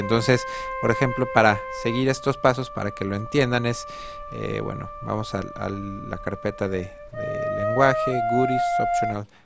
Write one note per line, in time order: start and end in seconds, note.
0.00 2.02 C5
2.02 7.11 D5
7.12 8.11 D#5
8.11 9.12 F5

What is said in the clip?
Entonces, por ejemplo, para seguir estos pasos, para que lo entiendan, es, eh, bueno, vamos a, la carpeta de, de lenguaje, goodies, optional